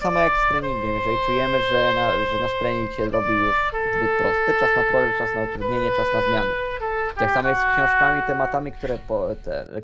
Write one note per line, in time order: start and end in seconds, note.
0.00 0.62 D5
0.62 3.09 C5
3.12 3.72 D5
3.72 5.58 A4
5.60 6.80 B4
6.80 7.11 A4
7.16 7.43 G4
7.43 8.66 F#4